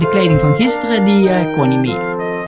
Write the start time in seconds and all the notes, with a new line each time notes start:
0.00 A3 F4 C5 F5
0.28 C4
0.63 A#3 D4 A#4
1.22 D#3 D#4 G5
1.55 D4
1.84 F3 C4 A4 F5
2.18 D#5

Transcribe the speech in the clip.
de kleding van gisteren, die uh, kon niet meer.